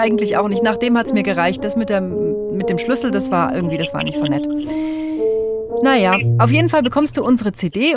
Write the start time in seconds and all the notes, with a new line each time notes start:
0.00 G#3
0.52 A#3
1.06 C4
1.57 C#4
2.09 G#3
2.60 A#3
3.08 C4
3.62 C#4
4.12 D4
4.66 D#4
5.17 A3
5.69 A#3
6.20 A#2